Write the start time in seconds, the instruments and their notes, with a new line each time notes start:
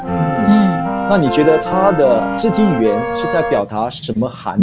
0.00 bassoon F3, clarinet C4, oboe A4, flute F5
0.83 bassoon G3, oboe A#4
1.21 bassoon A3, clarinet F4, oboe C5
1.63 bassoon F3, clarinet D#4, oboe A4
2.01 bassoon G3, clarinet C#4, oboe A#4
2.41 bassoon A3, clarinet C4, oboe C5
2.83 bassoon A#3, clarinet A#3, oboe C#5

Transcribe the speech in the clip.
嗯嗯，那你觉得他的肢体语言是在表达什么含义？